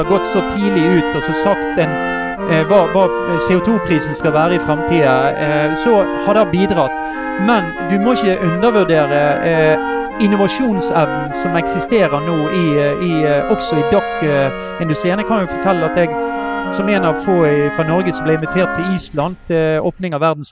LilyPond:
<<
  \new Staff \with { instrumentName = "flute" } { \time 4/4 \tempo 4 = 101 f''2 g''4 f''4 | dis''4 d''4 c''8 ais'4. | f''4 g''4 gis''4 g''4 | gis''4 f''4 dis''4 f''4 |
g''4 gis''4 fis''4 f''4 | dis''2 f''2 | dis''2 f''2 | dis''8 f''16 fis''16 dis''2 cis''4 | }
  \new Staff \with { instrumentName = "oboe" } { \time 4/4 c''4 ais'2 a'4 | ais'8 c''8 ais'4 a'4 f'4 | ais'1 | gis'4. cis''8 c''8 ais'8 gis'4 |
ais'4 c''4 ais'4 gis'8 ais'8 | c''2 cis''2~ | cis''4 c''8 ais'8 gis'4 ais'4~ | ais'8 fis'8 gis'4. fis'8 f'4 | }
  \new Staff \with { instrumentName = "clarinet" } { \time 4/4 f'8 c'8 d'4 dis'8 d'8 c'4 | g'4 f'4. dis'8 d'4~ | d'4 dis'4 f'4 dis'4~ | dis'4 f'8 g'8 gis'8 fis'8 f'8 dis'8 |
cis'4 dis'4 cis'8 dis'8 f'8 g'8 | gis'2. ais'4~ | ais'4 gis'8 fis'8 f'8 dis'8 cis'4~ | cis'2 c'4 gis4 | }
  \new Staff \with { instrumentName = "bassoon" } { \time 4/4 a4 ais4 dis4 f4 | g8 a8 ais4 f4 ais,4 | ais4 dis'4 d'4 dis'4 | c'4 cis'4 gis4 cis'8 c'8 |
ais4 gis4 ais8 c'8 cis'4 | gis2 cis'8 c'8 ais8 gis8 | fis4 gis4 cis'8 c'8 ais8 gis8 | fis8 dis8 gis4 gis,4 cis4 | }
>>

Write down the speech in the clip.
har gått så tidlig ut og så sagt en, uh, hva, hva CO2-prisen skal være i framtida, så har det bidratt. Men du må ikke undervurdere innovasjonsevnen som eksisterer nå i, eh, i, eh, også i dokkindustrien. Jeg kan jo fortelle at jeg som en av få fra Norge som ble invitert til Island til åpning av verdens